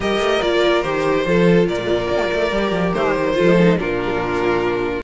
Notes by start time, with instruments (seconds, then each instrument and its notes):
0.00 cello G3, viola G4, violin A#4 D#5
0.18 cello A3
0.41 cello A#3, viola F4, violin D5
0.82 cello D#3, viola G4, violin C5
1.25 cello F3, viola F4, violin A4
1.67 cello A#2, violin A#4 D5
2.09 cello A#3
2.32 cello A3
2.51 cello G3, viola G4
2.71 cello F3
2.93 cello D#3, violin C5
3.34 cello F3, viola F4, violin A4
3.59 viola D#4
3.77 cello A#2, viola D4, violin F4 A#4